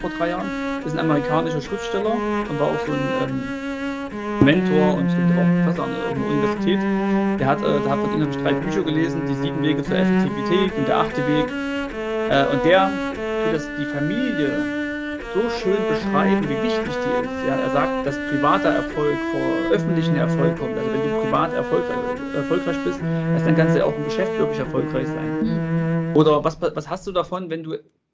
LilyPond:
\new Staff \with { instrumentName = "cello" } { \time 4/4 \tempo 4 = 73 dis'8 cis'8 b4 ais8 gis8 ais8 c'8 | cis'4 gis8 fis8 f4 ais8 gis8 | g4 gis4 cis8 dis16 cis4~ cis16 | fis8 gis8 a8 b8 cis'8 a8 b8 cis'8 |
a8 d'2 ais8 a8 g8 | a8 b8 c'4 d'4 e'4 | e4 a4 b4 cis'4 | e4 a4 dis4 e4 | }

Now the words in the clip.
vor drei Jahren, ist ein amerikanischer Schriftsteller und war auch so ein ähm, Mentor und ich glaube, der war auch Professor an irgendeiner Universität. Der hat, äh, da hat von ihm habe ich drei Bücher gelesen, die sieben Wege zur Effektivität und der achte Weg. Äh, und der tut das die Familie so schön beschreiben, wie wichtig die ist. Ja, er sagt, dass privater Erfolg vor öffentlichen Erfolg kommt. Also wenn du privat erfolgreich, erfolgreich bist, erst dann kannst du ja auch im Geschäft wirklich erfolgreich sein. Mhm. Oder was, was hast du davon, wenn du